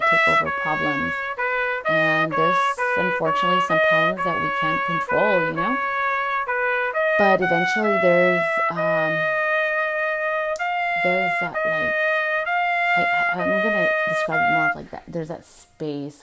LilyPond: \new Staff \with { instrumentName = "trumpet" } { \time 4/4 \tempo 4 = 130 e''4 cis''2 b'4 | dis''4 cis''4 b'4 cis''4 | dis''4 cis''2 b'4 | cis''2 b'4 dis''4 |
fis''4 e''2 dis''4~ | dis''2. f''4~ | f''4 dis''2 f''4~ | f''4 dis''2 f''4 | }